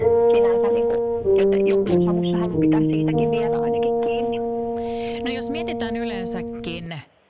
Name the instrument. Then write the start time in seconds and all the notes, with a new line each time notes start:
tuba
0.00 A#3
1.23 G3
1.88 F3
2.53 D#3
3.12 A#3